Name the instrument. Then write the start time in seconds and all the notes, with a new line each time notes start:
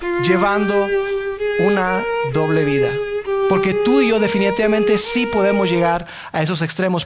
violin
0.01 F4
0.48 G4
1.38 G#4
1.85 A#4
2.32 G#4
3.24 G4
3.70 G#4
4.15 A#4
4.60 G#4
5.03 A#4